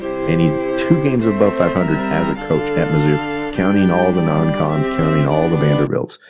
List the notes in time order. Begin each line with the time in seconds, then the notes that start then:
0.00 C3 E4 G4 C5
1.17 A3 C4 C5 E5
1.77 G3 A#4
2.35 D3 D4 A4 F5
3.54 G3 G4 G5
4.14 D5
4.69 C4 E5
5.28 B3 D4 D5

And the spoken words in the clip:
and he's two games above 500 as a coach at Mizzou, counting all the non-cons, counting all the Vanderbilts.